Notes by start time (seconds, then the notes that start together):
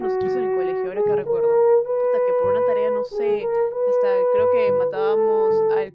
0.00 F#4
0.93 G#4
1.25 A#4
1.85 B4
3.11 G#4
3.40 A#4
3.71 B4
4.93 A4